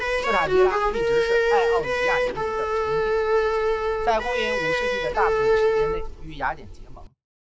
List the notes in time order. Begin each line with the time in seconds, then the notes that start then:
0.00 B4
0.23 C#5
0.46 F#4
0.70 G#4
0.94 A#4
1.84 B4
2.36 A4
4.19 B4
5.14 A4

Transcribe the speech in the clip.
斯塔吉拉一直是爱奥尼亚移民的殖民地，在公元五世纪的大部分时间内与雅典结盟。